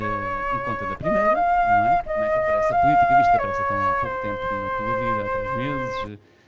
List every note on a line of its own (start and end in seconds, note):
0.00 0.98 C#5
1.02 1.35 D#5
1.35 2.02 F5
2.06 2.71 D#5
2.71 3.38 F5
3.38 4.04 C#5
4.04 6.06 C5